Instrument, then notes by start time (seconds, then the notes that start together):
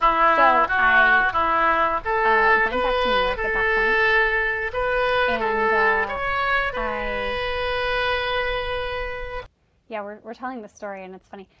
oboe
0.01 E4
0.67 F#4
1.32 E4
2.04 A4
2.71 B4
3.36 A4
4.73 B4
5.39 A4
6.08 C#5
6.72 B4